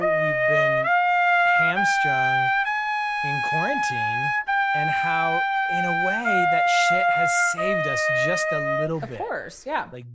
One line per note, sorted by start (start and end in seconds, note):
0.00 0.83 D#5
0.83 1.73 F5
1.75 2.65 G5
2.65 4.44 G#5
4.46 6.24 G5
6.24 7.56 F5
7.56 8.91 D#5